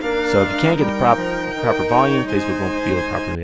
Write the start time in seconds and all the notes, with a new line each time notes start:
0.00 A#3 D4 A#4 F5
0.39 G#3
0.74 G3 D#4 G5
1.16 F3
1.53 D#3
1.91 C#5
2.23 G#3 C5 G#5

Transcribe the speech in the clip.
So if you can't get the prop, proper volume, Facebook won't be able to properly